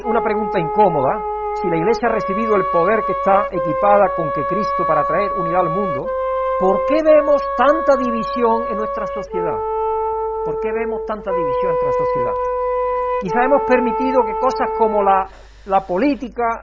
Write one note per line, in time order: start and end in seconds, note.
0.00 2.00 G#4
2.00 3.50 C#5
3.51 4.01 C5
4.01 6.01 C#5
6.02 7.02 C5
7.03 9.27 C#5
9.27 11.26 A4
11.26 13.25 B4
13.25 15.25 A4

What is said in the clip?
una pregunta incómoda. Si la Iglesia ha recibido el poder que está equipada con que Cristo para traer unidad al mundo, ¿por qué vemos tanta división en nuestra sociedad? ¿Por qué vemos tanta división en nuestra sociedad? Quizá hemos permitido que cosas como la, la política,